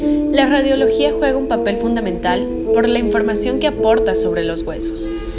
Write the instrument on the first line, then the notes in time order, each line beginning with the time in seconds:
tuba
0.00 D4
0.77 A3
1.52 A#3
2.26 B3
2.65 A3
3.00 G#3
3.77 A3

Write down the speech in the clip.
la radiología juega un papel fundamental por la información que aporta sobre los huesos.